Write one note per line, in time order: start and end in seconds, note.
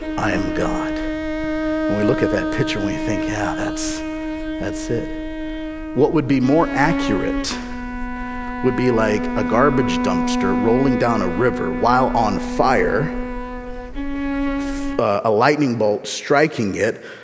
0.01 6.40 D#4
6.40 7.48 C#4
7.49 13.91 B3
13.95 15.00 C#4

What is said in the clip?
I am God. And we look at that picture and we think, Yeah, that's, that's it. What would be more accurate would be like a garbage dumpster rolling down a river while on fire, uh, a lightning bolt striking it,